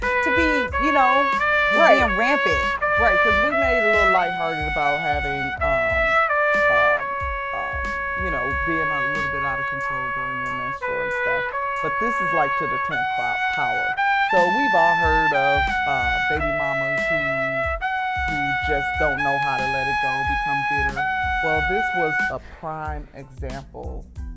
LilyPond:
\new Staff \with { instrumentName = "trumpet" } { \time 4/4 \tempo 4 = 86 b'4 cis''4 d''4 cis''4 | d''4 e''4 fis''2 | e''4 d''4 cis''2~ | cis''2.~ cis''8 b'8~ |
b'8 cis''2 fis''4. | g''8 a''4. g''8 fis''4 e''8~ | e''4. fis''2 gis''8~ | gis''2 fis''2 | }